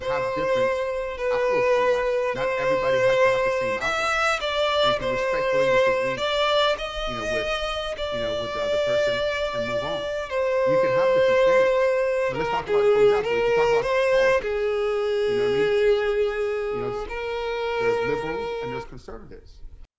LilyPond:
\new Staff \with { instrumentName = "violin" } { \time 4/4 \tempo 4 = 102 c''2 b'2 | c''2~ c''8 e''4 d''8~ | d''8 c''2 d''4 dis''8~ | dis''4. d''2~ d''8~ |
d''4. c''2~ c''8~ | c''4 ais'8 gis'4 ais'4 c''8~ | c''8 gis'2.~ gis'8~ | gis'4 ais'2. | }